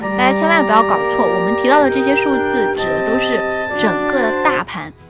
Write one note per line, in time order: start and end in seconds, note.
0.00 0.91 G3
0.00 3.69 G4
0.00 1.85 D5
0.00 1.83 A#5
0.91 1.83 A#3
1.83 2.29 D#4
1.83 2.77 A#4
1.83 2.75 G5
2.29 2.75 D4
2.76 3.70 C4
2.76 3.68 D#5
2.76 4.60 A5
3.68 4.62 D4
3.68 4.62 F#4
3.68 4.14 D5
4.16 4.62 C5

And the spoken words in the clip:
大家千万不要搞错，我们提到的这些数字指的都是整个的大盘，